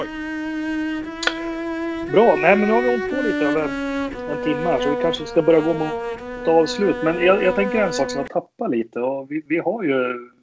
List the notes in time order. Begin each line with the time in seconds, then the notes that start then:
0.00 D#4
1.03 E4
2.07 F#4
3.09 D4
3.58 C#4
4.13 B3
5.17 A#3
6.18 B3